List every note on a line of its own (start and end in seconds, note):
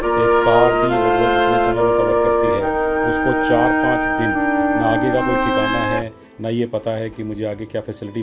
0.00 0.88 A#3
0.00 2.57 F4
0.00 0.87 A#4
0.00 0.43 D5
0.48 0.88 D#5
0.88 1.75 A3
0.88 1.74 C5
0.88 1.74 F5
1.74 2.57 A#3
1.74 5.15 A#4
1.74 2.60 D5
2.57 3.43 D#3
2.57 6.02 D#4
2.57 5.58 G5
3.47 4.33 D#4
4.33 5.17 D4
5.15 6.02 C4
5.15 6.01 C5
5.58 6.01 G#5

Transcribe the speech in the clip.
एक कार भी लगभग इतने समय में कवर करती है। उसको चार पाँच दिन ना आगे का कोई ठिकाना है, ना ये पता है कि मुझे आगे क्या फैसिलिटी